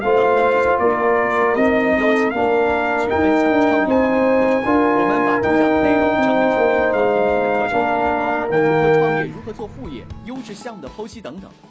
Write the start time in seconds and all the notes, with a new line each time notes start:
0.00 A3 F4 C5 F5
0.79 A#3 A#4 D5
1.55 C4 D#4 D#5
1.96 A4
2.30 A#3 D4 A#4 F5
3.08 D#4 G5
3.14 D#4
3.50 D4
3.85 C4 C5 G#5
4.63 D4 F4 A#4
5.42 D#4 G5
5.82 D4
6.16 C4 C5
6.56 A#3
6.92 G#3 F5
7.71 A#3 D4 A#4
8.49 D#3 A#3 G5